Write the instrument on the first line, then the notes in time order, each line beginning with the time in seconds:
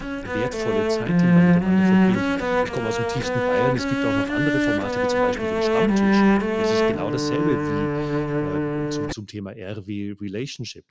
cello
0.00 C#4
0.26 B3
0.52 A3
1.08 F3
1.61 F#3
2.14 C#4
2.39 B3
2.66 A#3
3.22 B3
3.77 C#4
4.28 D4
4.81 B3
5.37 A3
5.89 G3
6.40 A3
6.94 D3